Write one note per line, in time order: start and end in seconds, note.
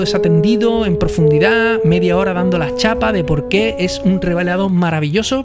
0.00 1.17 G#3
1.17 2.34 A3
2.35 3.53 B3
3.54 4.69 C#4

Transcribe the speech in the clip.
desatendido en profundidad, media hora dando la chapa de por qué es un revelado maravilloso